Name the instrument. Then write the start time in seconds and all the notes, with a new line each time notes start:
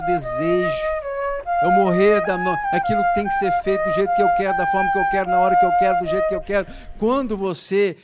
flute
0.00 F5
0.21 D#5
1.02 C#5
1.45 F5
1.84 D#5
2.24 G#5
2.64 G5
2.83 F5
3.24 G5
3.42 F5
3.63 D#5
4.04 F5
4.45 G5
5.24 F5
6.03 D#5